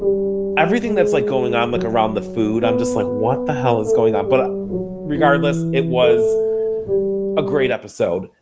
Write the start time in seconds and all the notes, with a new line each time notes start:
0.00 G3
0.84 G#3
1.73 F#3
2.61 B3
3.85 A3
4.25 G3
4.71 F#3
5.14 E3
6.00 A3
6.86 G3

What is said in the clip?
everything that's like going on like around the food i'm just like what the hell is going on? But regardless it was a great episode.